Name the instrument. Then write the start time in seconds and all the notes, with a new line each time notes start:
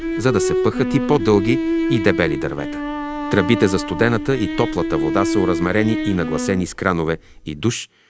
viola
0.00 E4
0.24 F#4
0.73 B3
1.18 E4
2.56 D4
4.30 D#4
4.77 E4
5.70 D#4
6.18 B3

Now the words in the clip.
за да се пъхат и по-дълги и дебели дървета. Тръбите за студената и топлата вода са оразмерени и нагласени с кранове и душ,